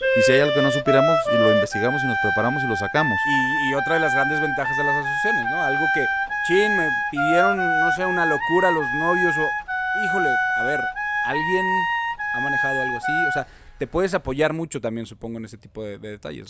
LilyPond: \new Staff \with { instrumentName = "clarinet" } { \time 4/4 \tempo 4 = 143 c''4 d''4 e''4 d''4 | g''2. a''4~ | a''4 g''2 a''4 | gis''4 g''2 gis''4~ |
gis''4 f''4 fis''4 gis''4 | ais''4 gis''2 fis''4~ | fis''2 gis''4 ais''4~ | ais''4 gis''2 fis''4 | }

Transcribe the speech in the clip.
Y si hay algo que no supiéramos, y lo investigamos y nos preparamos y lo sacamos. Y, y otra de las grandes ventajas de las asociaciones, ¿no? Algo que chin, me pidieron, no sé, una locura los novios o, híjole, a ver, ¿alguien ha manejado algo así? O sea, te puedes apoyar mucho también, supongo, en ese tipo de, de detalles.